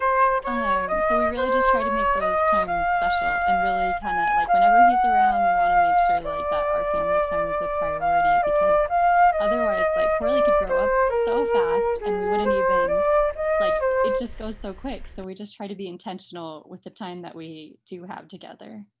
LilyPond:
\new Staff \with { instrumentName = "flute" } { \time 4/4 \tempo 4 = 135 c''4 cis''4 dis''4 c''4 | cis''4 dis''4 f''2~ | f''4 gis''4 f''4 fis''4 | f''2 d''2~ |
d''2 f''4 d''4 | f''4 dis''2 d''4 | c''4 ais'2 gis'4 | c''4 d''4 dis''4 c''4 | }